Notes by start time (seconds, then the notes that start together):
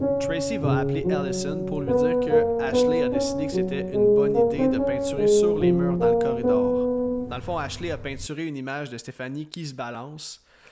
0.00 C#4
0.64 C#3
1.03 F#3
1.87 B3
2.29 A#3
2.72 B3
3.12 C#4
3.52 F#3
3.93 G#3
4.34 A#3
4.58 C4
4.77 C#4
5.17 G#3
5.61 F3
6.00 A#3
6.43 B3